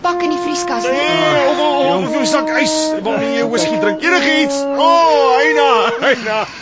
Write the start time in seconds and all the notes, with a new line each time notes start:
0.03 F4
2.01 D#4
3.03 C#4
3.49 D#4
4.01 C#4
5.02 A#4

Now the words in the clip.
pak in die vrieskas nie? Nee, of of of 'n sak ys waarmee jy whisky drink. Enigiets. O, oh, Heina, Heina.